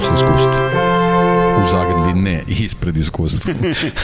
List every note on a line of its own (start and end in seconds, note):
0.00 0.72 C3
0.00 0.72 E4
0.00 0.71 G4
0.00 2.12 C5
0.72 2.13 F3
0.72 2.16 F4
0.72 2.14 A4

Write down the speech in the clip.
sa iskustvom u zagradi ne ispred iskustva.